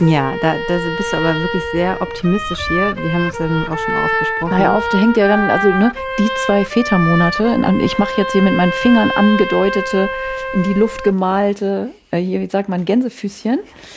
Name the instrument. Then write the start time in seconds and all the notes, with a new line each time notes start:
oboe
0.00 A#4
2.23 D#5
2.57 D5
2.95 C5
3.33 A#4
3.71 A4
4.46 A#4
5.19 G4
5.95 C5
6.69 D5
7.43 C5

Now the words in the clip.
Ja, da, da bist du aber wirklich sehr optimistisch hier. Wir haben es ja nun auch schon oft besprochen. Naja, oft hängt ja dann, also ne, die zwei Vätermonate, ich mache jetzt hier mit meinen Fingern angedeutete, in die Luft gemalte, äh, hier, wie sagt man, Gänsefüßchen.